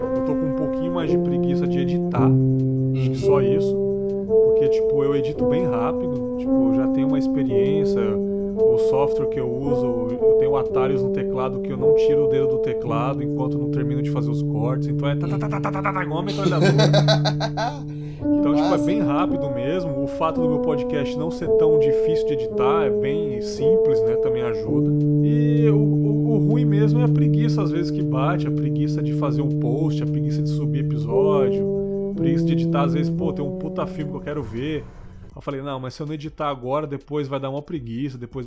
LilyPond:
\new Staff \with { instrumentName = "tuba" } { \time 4/4 \tempo 4 = 56 c'4 f4 c4 g4 | a4 b4 c'4 g4 | a4 b8 a8 g4 a4 | d1~ |
d4 d'4 cis'4 b4 | a4 gis4 a4 d4~ | d1~ | d4 g4 e4 fis4 | }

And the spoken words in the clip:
eu tô com um pouquinho mais de preguiça de editar. Uhum. Só isso. Porque, tipo, eu edito bem rápido. Tipo, eu já tenho uma experiência o software que eu uso, eu tenho atalhos no teclado que eu não tiro o dedo do teclado enquanto não termino de fazer os cortes. Então é tá, tá, tá, tá, tá, tá, tá, igual uma metralhadora. então, tipo, é bem rápido mesmo. O fato do meu podcast não ser tão difícil de editar, é bem simples, né? Também ajuda. E o, o, o ruim mesmo é a preguiça, às vezes, que bate, a preguiça de fazer um post, a preguiça de subir episódio, preguiça de editar, às vezes, pô, tem um puta filme que eu quero ver. Eu falei, não, mas se eu não editar agora, depois vai dar uma preguiça, depois